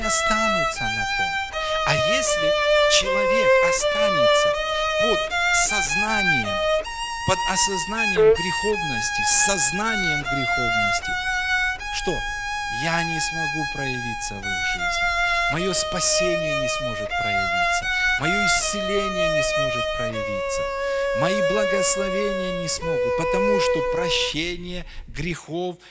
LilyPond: \new Staff \with { instrumentName = "violin" } { \time 4/4 \tempo 4 = 79 e''4 g''4 dis''4 d''4 | c''4 d''4 dis''4 f''8 g''16 gis''16 | g''8 dis''8 ais''4. gis''16 a16 ais''8 gis''8~ | gis''4 fis''8 f''4 fis''4 gis''8~ |
gis''2. fis''8 f''8~ | f''8 dis''2 f''4 fis''8 | f''8 dis''2 cis''4.~ | cis''2 b'2 | }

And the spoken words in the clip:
останутся на том. А если человек останется под сознанием, под осознанием греховности, с сознанием греховности, что? я не смогу проявиться в их жизни. Мое спасение не сможет проявиться. Мое исцеление не сможет проявиться. Мои благословения не смогут, потому что прощение грехов–